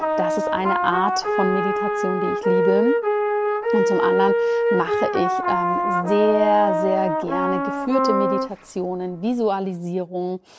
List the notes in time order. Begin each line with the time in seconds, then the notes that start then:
0.00 D#4
0.64 F4
0.92 F#4
1.24 G#4
2.43 A#4
3.02 G#4
3.63 A#4
4.87 G#4
5.14 F#4
5.43 F4
6.04 D#4
7.28 C#4
7.88 C4